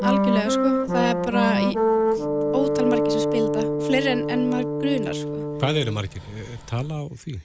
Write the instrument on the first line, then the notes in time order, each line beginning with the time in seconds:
bassoon
0.00 G3
0.43 C4
0.87 F3
1.30 G3
1.73 A3
2.16 D3